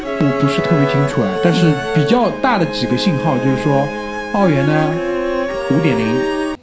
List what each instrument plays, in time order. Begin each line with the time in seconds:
0.00 cello C#4, viola G#4, violin C#5 E5
0.56 cello B3
1.10 cello A3, viola A4, violin F#5
2.20 cello G#3, viola D#4, violin C5 G#5
4.38 cello C#4, viola F4, violin C#5
4.95 cello C4
5.47 cello A#3, viola G4, violin A#5
6.01 cello D#4